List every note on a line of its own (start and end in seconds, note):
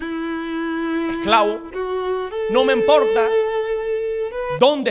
0.00 1.72 E4
1.73 2.30 F#4
2.30 4.31 A4
4.31 4.59 B4